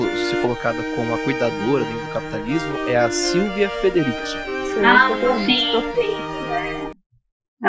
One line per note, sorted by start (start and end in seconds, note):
0.00 0.49 D4
0.00 0.50 F4
0.00 3.20 A#4
0.00 0.47 F5
0.47 1.48 D#4
0.47 2.48 D#4
0.47 2.45 G5
1.49 2.46 D#3
2.46 2.96 D#4
2.46 2.97 G4
2.46 2.73 F5
2.73 2.98 D#5
2.96 3.46 D4
2.96 3.46 F4
2.96 3.96 F5
3.20 3.45 C5
3.45 3.94 A#3
3.45 4.45 A#4
3.45 3.94 D5
3.94 4.19 D#4
3.94 4.45 D#5
3.94 4.95 G5
4.21 4.45 D4
4.45 4.70 C4
4.45 5.44 D#4
4.45 4.94 G4
4.72 4.94 A#3
4.94 5.44 G#3
4.94 5.46 C5
4.94 5.94 F5
5.44 5.93 A#3
5.44 5.93 D4
5.44 6.93 A#4
5.93 6.92 D#3
5.93 6.93 G4
5.93 6.93 D#5